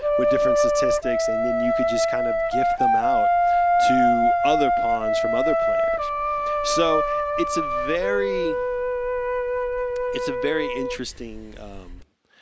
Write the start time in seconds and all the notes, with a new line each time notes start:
0.00 D5
1.02 E5
2.50 F5
2.78 G5
3.00 F5
4.99 E5
5.97 D5
8.00 B4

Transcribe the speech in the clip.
with different statistics, and then you could just kind of gift them out to other pawns from other players. So it's a very it's a very interesting um,